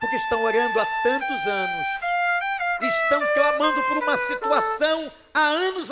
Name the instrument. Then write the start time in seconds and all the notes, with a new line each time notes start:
trumpet
0.00 A5
1.20 G5
2.01 F5
2.40 G5
2.59 F5
2.80 E5
3.19 D5
3.62 C5
4.00 B4
4.42 A4